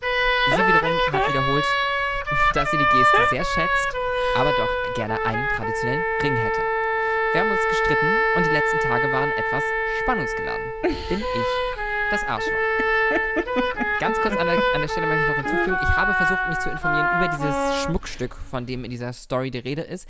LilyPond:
\new Staff \with { instrumentName = "oboe" } { \time 4/4 \tempo 4 = 107 b'4 a'8 b'8 cis''2 | d''8 e''16 d''4~ d''16 cis''4 b'4~ | b'4 a'8 gis'8 a'2~ | a'1~ |
a'1 | b'4 gis'4 a'2 | b'8 gis'8 a'8 b'4 a'4 gis'8 | fis'2 f'4 cis'4 | }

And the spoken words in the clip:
Sie wiederum hat wiederholt, dass sie die Geste sehr schätzt, aber doch gerne einen traditionellen Ring hätte. Wir haben uns gestritten und die letzten Tage waren etwas spannungsgeladen. Bin ich das Arschloch? Ganz kurz an der, an der Stelle möchte ich noch hinzufügen, ich habe versucht, mich zu informieren über dieses Schmuckstück, von dem in dieser Story die Rede ist.